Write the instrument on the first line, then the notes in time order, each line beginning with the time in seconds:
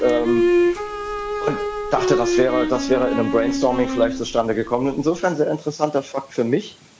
viola
0.00 D#4
0.24 F4
0.75 G#4
1.97 F#4
2.22 F4
2.48 D#4
2.72 C#4
3.69 C4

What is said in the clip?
Ähm, und dachte, das wäre, das wäre in einem Brainstorming vielleicht zustande gekommen. Insofern sehr interessanter Fakt für mich.